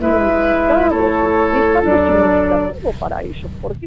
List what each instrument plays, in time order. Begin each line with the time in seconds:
0.00 bassoon G#3, clarinet E4, oboe B4, flute E5
0.90 bassoon A3, oboe A4, flute C#5
1.81 bassoon F#3, clarinet D4, flute D5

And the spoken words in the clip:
identificados, es, algo significativo para ellos, porque